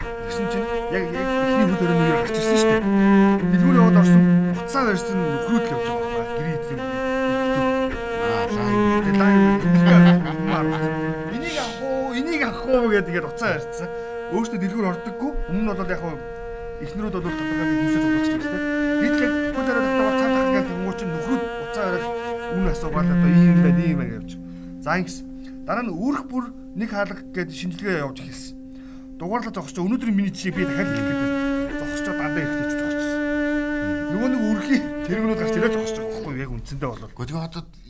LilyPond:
\new Staff \with { instrumentName = "cello" } { \time 4/4 \tempo 4 = 53 ais4 c'8 ais8 a8 g8 f4 | ais2 c'4 ais8 gis8 | g8 f8 dis4 ais2~ | ais2.~ ais16 dis'8.~ |
dis'16 d'4 c'4 ais4.~ ais16~ | ais16 f4 c'2~ c'8.~ | c'2. cis'4 | d'2. a4 | }